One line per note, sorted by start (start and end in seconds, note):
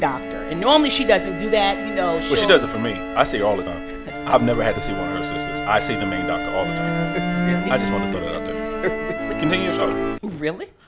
0.00 4.06 A3
0.00 4.08 C#4
0.00 9.66 A4
0.00 4.07 E5
4.06 6.60 D3
4.06 9.16 D4
4.06 8.14 F5
6.61 7.12 E3
7.16 7.61 F3
7.61 8.12 G3
8.15 9.16 A3
8.15 10.18 E5
9.16 10.18 A2
9.16 10.18 C#4
9.67 10.18 G4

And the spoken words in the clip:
doctor, and normally she doesn't do that. You know, well, she does it for me. I see her all the time. I've never had to see one of her assistants. I see the main doctor all the time. really, I just wanted to throw that out there. really, Continue your story. really,